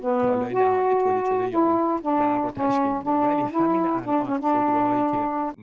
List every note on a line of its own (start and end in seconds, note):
0.00 0.50 B3
0.50 1.49 F#4
1.49 2.00 E4
2.01 2.51 D4
2.53 3.02 C#4
3.02 3.50 D4
3.50 4.00 E4
4.03 4.25 D4
4.25 4.38 C#4
4.39 5.53 D4